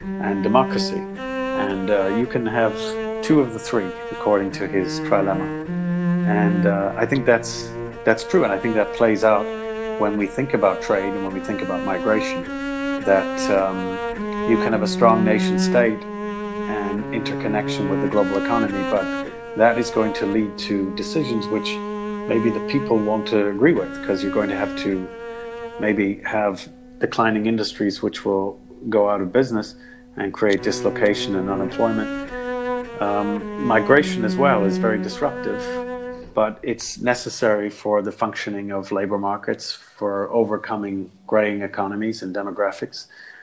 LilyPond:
\new Staff \with { instrumentName = "cello" } { \time 4/4 \tempo 4 = 53 g4 c'8 ais8 a4 ais4 | dis4 f4 ais,4 ais4 | a4 ais4 c'4 cis'8 c'8 | ais8 gis8 fis4 gis4 cis4 |
cis'8 c'16 cis'16 ais4 gis2~ | gis4 cis'4 ais4 b4~ | b2. b,4 | cis'8 b8 ais8 gis8 fis4 b4 | }